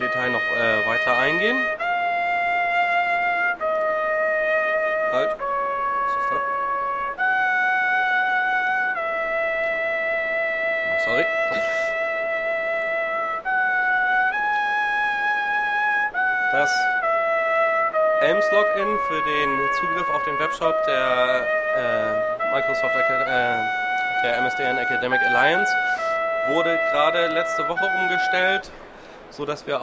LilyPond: \new Staff \with { instrumentName = "trumpet" } { \time 4/4 \tempo 4 = 67 dis''2 f''2 | dis''2 cis''2 | fis''2 e''2~ | e''2. fis''4 |
gis''2 fis''4 e''4 | dis''4 cis''2 dis''4~ | dis''4 e''4 fis''2 | g''8 fis''8 e''2 fis''4 | }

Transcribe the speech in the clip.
Detail noch äh, weiter eingehen. Halt. Was ist da? Sorry. Das Elms Login für den Zugriff auf den Webshop der äh, Microsoft äh, der MSDN Academic Alliance wurde gerade letzte Woche umgestellt, so dass wir